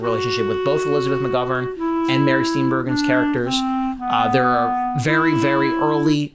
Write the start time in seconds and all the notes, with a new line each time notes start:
0.00 F#4
1.76 E4
2.84 D4
3.42 C4
3.97 B3
5.05 E4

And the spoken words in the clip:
relationship with both Elizabeth McGovern and Mary Steenburgen's characters. Uh, there are very, very early